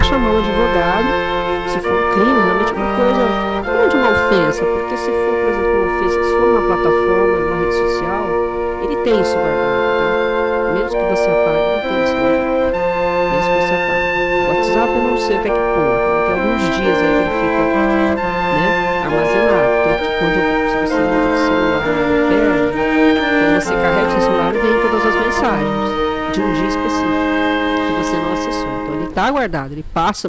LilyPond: <<
  \new Staff \with { instrumentName = "oboe" } { \time 4/4 \tempo 4 = 66 c''2 d''4 dis''4 | f''4 d''2.~ | d''2 f''2 | g''2 a''2~ |
a''4 g''2. | a''4 gis''8 g''4. f''4~ | f''4 g''4 f''8 dis''8 d''4 | dis''4 c''2. | }
  \new Staff \with { instrumentName = "flute" } { \time 4/4 a'2 ais'2 | c''4 ais'2.~ | ais'2 c''2 | d''4 c''2.~ |
c''4 d''4 c''2~ | c''4 d''4 ais'4 c''4 | ais'2 a'4 ais'4~ | ais'4 gis'2. | }
  \new Staff \with { instrumentName = "cello" } { \time 4/4 f'2. g'4 | f'1~ | f'1~ | f'4 e'4 f'2~ |
f'2 e'8 d'8 e'4 | f'2 dis'2 | d'4 dis'8 d'8 c'4 f'4 | dis'1 | }
  \new Staff \with { instrumentName = "bassoon" } { \time 4/4 f2 ais8 a8 g4 | a4 ais2.~ | ais2 a2 | ais4 c'4 f2 |
a4 ais4 c'8 ais8 a8 g8 | f4 ais4 dis'4 a4 | ais4 dis4 f4 ais8 gis8 | g8 dis8 gis2. | }
>>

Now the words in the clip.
chamar um advogado se for um crime, geralmente é uma coisa. Estou falando de uma ofensa, porque se for, por exemplo, uma ofensa, se for uma plataforma, uma rede social, ele tem isso guardado, tá? Mesmo que você apague, ele tem isso guardado. Mesmo que você apague. WhatsApp eu não sei até que ponto, né? Tem alguns dias aí que ele fica, né, armazenado. Tanto que quando se você muda de celular ou perde, quando você carrega o seu celular, vem todas as mensagens de um dia específico que você não acessou. Então ele está guardado, ele passa